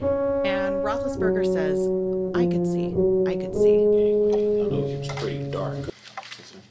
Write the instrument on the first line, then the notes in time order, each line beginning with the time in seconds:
tuba
0.00 C#4
1.18 F#3
2.33 F3
2.94 F#3
3.54 G#3
4.70 C#3